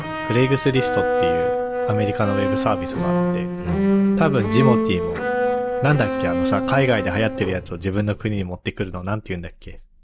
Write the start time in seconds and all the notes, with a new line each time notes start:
0.00 D#4
0.74 B3
2.21 C4
2.96 F3
3.71 G3
4.43 A3
5.18 B3
5.94 C4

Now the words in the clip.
クレイグスリストっていうアメリカのウェブサービスがあって、うん。多分ジモティも、なんだっけあのさ、海外で流行ってるやつを自分の国に持ってくるのなんて言うんだっけ？